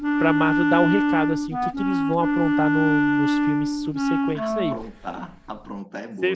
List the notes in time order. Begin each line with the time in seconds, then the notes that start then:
0.00 D4
1.49 B3
1.72 C#4
2.17 D4
3.92 C#4
4.34 A3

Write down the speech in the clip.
pra Marvel dar o recado, assim, o que, que eles vão aprontar no- nos filmes subsequentes aí. Aprontar, aprontar é boa.